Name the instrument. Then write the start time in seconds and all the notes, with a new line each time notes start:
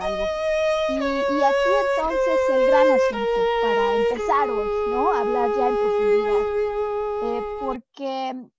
violin
0.00 D#5
1.00 C#5
2.09 C5
3.12 A#4
4.16 G#4